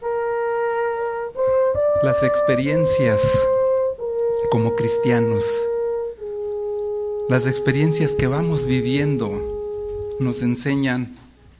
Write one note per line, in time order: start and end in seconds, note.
0.01 1.34 A#4
1.35 1.74 C5
1.74 2.62 D5
2.65 3.97 C5
3.98 6.18 A#4
6.18 10.59 G#4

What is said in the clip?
las experiencias como cristianos, las experiencias que vamos viviendo nos enseñan